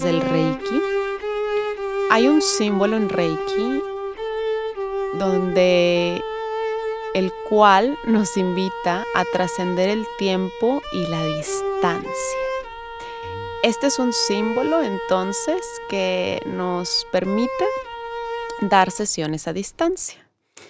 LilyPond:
\new Staff \with { instrumentName = "violin" } { \time 4/4 \tempo 4 = 101 c'4 g'4 gis'4 g'4~ | g'8 fis'8 g'2 a'4 | g'2 a'2~ | a'4~ a'16 ais'2~ ais'8.~ |
ais'2~ ais'16 d''4 g'8.~ | g'16 c''4 ais'2~ ais'8.~ | ais'1~ | ais'4 c''4 ais'2 | }